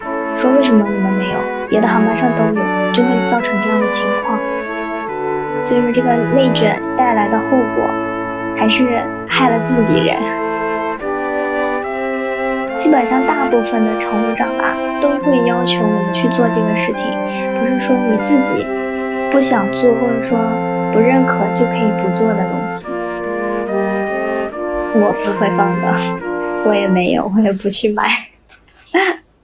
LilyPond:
<<
  \new Staff \with { instrumentName = "trumpet" } { \time 4/4 \tempo 4 = 71 a'4 b'4 cis''4 d''8 fis''8 | e''8 d''8 cis''4 b'2 | a'2. b'4 | c''4 d''4 e''4 f''4 |
g''2 a''2 | g''4. f''8 e''2 | f''2. d''4 | dis''4 d''4 c''4 ais'4 | }
  \new Staff \with { instrumentName = "saxophone" } { \time 4/4 e'4. fis'8 gis'4 a'4 | b'4. a'4. gis'4 | e'2. gis'4 | a'4 g'2 a'4 |
d''4 c''2.~ | c''4 b'4 g'2 | a'2. f'4 | g'4 f'8 ais'4 a'8 f'4 | }
  \new Staff \with { instrumentName = "horn" } { \time 4/4 cis'4 b4 e'4 d'8 cis'8 | b4 cis'8 e'8 fis'8 b8 e'8 d'8 | cis'2. e'4~ | e'4 d'4 c'4. f'8~ |
f'4 e'4 f'4 e'4 | d'8 c'8 d'4 c'2~ | c'2. ais4~ | ais8 c'8 d'8. dis'16 f'8 c'8 d'4 | }
  \new Staff \with { instrumentName = "cello" } { \time 4/4 a4 gis4 fis8 e8 fis4 | gis4 a4 d4 e4 | a,2. e4 | a4 b4 c'4 a4 |
ais4 c'4 f2 | g2 c'4 c4 | f2. ais8 gis8 | g8 a8 ais4 f4 ais4 | }
>>